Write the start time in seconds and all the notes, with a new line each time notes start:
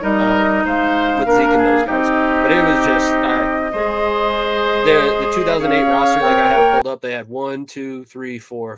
0.00 G3 D#4 A#4 D#5
0.65 G#3 C5 F5
1.25 A#3 D4 A#4
1.57 G#4
1.84 C4 D#4 G4 D#5
3.72 G#3 G#4 C5
5.58 C#4 C#5 F5
6.19 C4 A#4 G5
6.54 A#3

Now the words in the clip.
um, with Zeke and those guys. But it was just, uh, the the 2008 roster, like I have pulled up, they had 1, 2, 3, 4,